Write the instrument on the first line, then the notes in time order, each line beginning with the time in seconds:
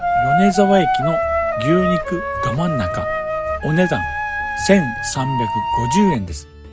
flute
0.00 F5
0.52 F#5
1.02 E5
1.51 D#5
2.04 C#5
2.56 D#5
3.59 G#5
5.14 A#5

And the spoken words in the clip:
米沢駅の牛肉ど真ん中、お値段 1350円です。